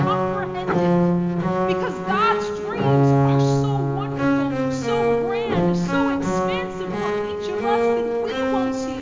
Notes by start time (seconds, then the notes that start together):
0.00 F#3
0.72 F3
1.42 F#3
2.10 G#3
2.80 C#3
4.17 C#4
4.50 C4
4.82 A#3
5.53 F3
5.86 C#4
6.23 F#3
6.92 G#3
7.60 A#3
8.30 C4